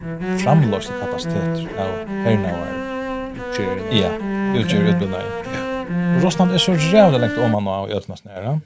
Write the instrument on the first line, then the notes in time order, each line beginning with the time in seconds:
cello
0.02 E3
0.20 F#3
0.41 G3
0.64 A3
0.85 B3
1.22 E3
1.71 A3
2.07 G3
2.50 C4
3.38 B3
3.78 A3
4.20 G3
4.62 F3
5.02 A#3
5.44 C4
5.88 F3
6.30 A#3
6.73 C4
7.15 D4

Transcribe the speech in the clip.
framlösta kapacitet av Hernauer. utger. Ja, utger utbildning. Ja. Och Rosland är så jävla långt om man har ötnas nära.